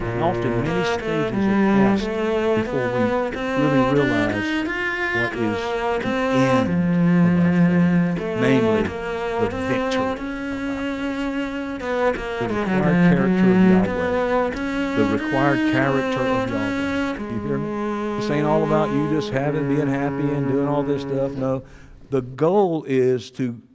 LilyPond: \new Staff \with { instrumentName = "cello" } { \time 4/4 \tempo 4 = 90 ais,4 ais8 a8 g4 a4 | b4 c'4 d'8 dis'8 f'4 | ais4 c'4 f2~ | f16 a4 ais4 c'4 cis'8.~ |
cis'4.~ cis'16 b8 ais8 gis16 fis16 f8 fis16~ | fis8. b4 cis'4 dis'4 c'16~ | c'8. cis'4 gis2~ gis16~ | gis4 cis2. | }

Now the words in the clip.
And often many stages are passed before we really realize what is the end of our faith, namely the victory of our faith. The required character of Yahweh. The required character of Yahweh. You hear me? This ain't all about you just having, being happy and doing all this stuff. No, the goal is to